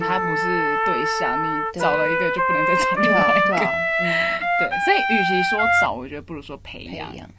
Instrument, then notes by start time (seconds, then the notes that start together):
trumpet
0.00 A4
1.79 B4
2.37 C5
2.96 D5
3.51 E5
4.40 F5
4.71 G5
5.58 F5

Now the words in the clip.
它不是对象，你找了一个就不能再找另外一个。嗯，对，所以与其说找，我觉得不如说培养。